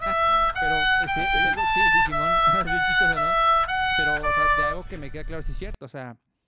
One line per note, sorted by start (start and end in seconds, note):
0.00 0.52 E5
0.55 1.06 F#5
1.06 1.56 G5
1.56 2.08 A5
2.11 2.63 E5
2.66 3.15 F#5
3.15 3.67 E5
3.67 4.19 F#5
4.22 4.75 D5